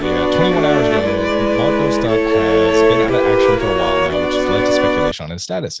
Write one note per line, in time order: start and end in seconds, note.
0.00 0.52 B3
0.00 1.02 D4
0.00 1.03 F#4
0.00 2.07 D5
0.54 1.03 A3
1.03 2.05 G#3
1.03 4.08 E4
1.03 2.06 B4
2.06 3.08 A3
2.06 3.08 A4
2.06 3.08 C#5
3.08 4.10 A#3
3.08 3.59 G4
3.08 3.59 B4
3.59 5.11 F#4
3.59 4.11 C#5
4.10 5.11 B3
4.10 5.11 D4
4.10 5.11 D5